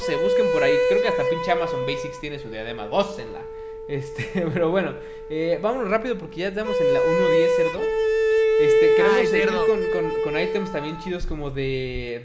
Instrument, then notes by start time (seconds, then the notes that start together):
violin
0.00 B4
2.22 A4
6.65 B4
7.76 A4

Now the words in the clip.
sé, busquen por ahí, creo que hasta pinche Amazon Basics tiene su diadema, gócenla. Este, pero bueno, eh, vámonos rápido porque ya estamos en la 1.10 cerdo. Este, queremos Ay, seguir con, con, con ítems también chidos como de,